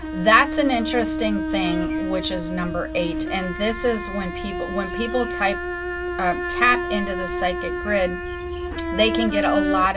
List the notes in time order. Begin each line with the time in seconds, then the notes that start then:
0.00 D#4
3.26 F4
8.74 E4
9.29 D4